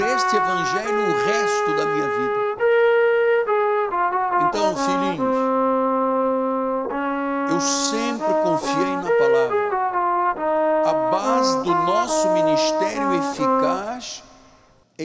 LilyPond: \new Staff \with { instrumentName = "trombone" } { \time 4/4 \tempo 4 = 139 fis'2 gis'2~ | gis'2 ais'2 | gis'4 f'8 fis'8 f'8 dis'8 cis'4 | c'1 |
cis'2. dis'4 | cis'4 ais'4 gis'8 fis'8 f'4 | dis'2 c'4 f'4 | dis'2 cis'4 c'4 | }